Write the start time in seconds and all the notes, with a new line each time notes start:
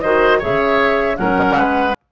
0.00 D#3 F#4 C5 D#5
0.38 C#3 G#4 C#5 E5
1.15 F#3 C#4 A#4 F#5
1.55 G#3 B4